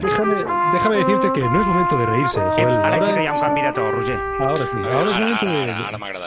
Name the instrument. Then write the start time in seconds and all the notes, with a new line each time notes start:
trombone
0.03 G#4
0.22 G4
0.48 F4
0.93 C4
1.40 F4
2.36 D#4
3.27 D4
3.74 G4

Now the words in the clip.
Déjame, déjame decirte que no es momento de reírse, Eh, Joel. ara sí que ha un candidato, Roger. Ahora sí, A ver, ahora es momento de, agradat.